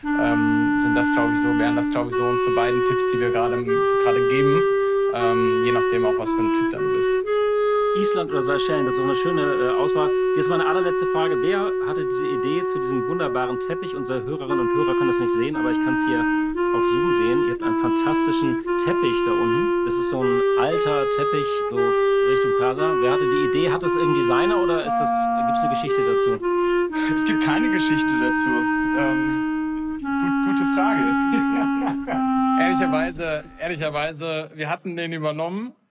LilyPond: \new Staff \with { instrumentName = "clarinet" } { \time 4/4 \tempo 4 = 58 d'2 fis'4. g'8~ | g'4 fis'4 e'8 fis'8 gis'4 | fis'1~ | fis'2 f'4 dis'4 |
f'4 e'4 f'4. g'8 | gis'4 g'4 fis'4 f'4 | ais4 g'8 f'8 dis'2~ | dis'4 cis'2 c'4 | }